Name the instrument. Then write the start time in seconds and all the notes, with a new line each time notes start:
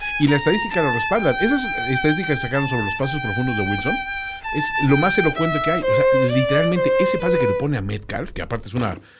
violin
0.00 G#5
0.26 A#5
0.70 A5
1.15 G5
2.53 A5
3.01 G5
4.43 A5
4.88 G5
5.35 E5
5.82 C5
6.29 D5
6.74 C5
7.19 B4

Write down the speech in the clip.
Y la estadística lo respalda. Esas estadísticas que sacaron sobre los pasos profundos de Wilson es lo más elocuente que hay. O sea, literalmente, ese pase que le pone a Metcalf, que aparte es una